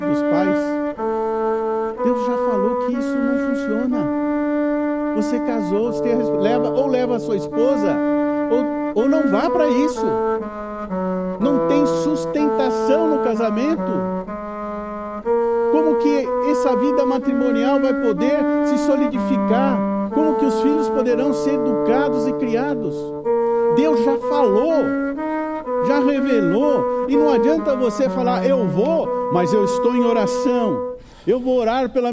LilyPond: \new Staff \with { instrumentName = "bassoon" } { \time 4/4 \tempo 4 = 62 d'4 a4 b4 cis'4 | d'2 d4.~ d16 d'16~ | d'4~ d'16 cis'8 b8 a8 gis8 fis8 e16~ | e8. a4 gis8 fis8 gis4 ais16~ |
ais8. b4 cis'4 d'4 g16~ | g8. a4 d2~ d16 | ais4 b8 cis'8 dis'8 b8 cis'8 b8 | ais8 gis8 fis4 b2 | }